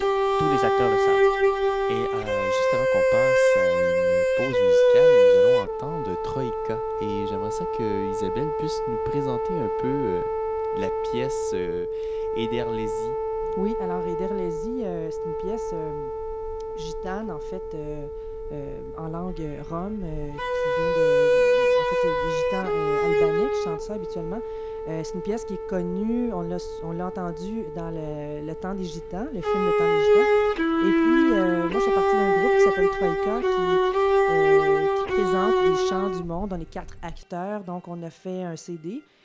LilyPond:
\new Staff \with { instrumentName = "violin" } { \time 4/4 \tempo 4 = 53 g'2 c''2 | b'4 a'2.~ | a'1~ | a'1~ |
a'2 b'2 | gis'4 a'2.~ | a'2 gis'4 e'4 | g'4. fis'8 g'4 fis'4 | }